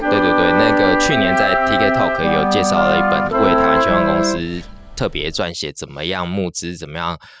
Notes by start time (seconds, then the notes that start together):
0.00 B3 D4 G4 D5
1.09 C4 E5
2.20 G3 B3 D5
2.75 F4
3.28 A3 C4 E4 C5
3.84 G3 E4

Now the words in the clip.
对对对，那个去年在 TK Talk 有介绍了一本为台湾新创公司 特别撰写怎么样募资、怎么样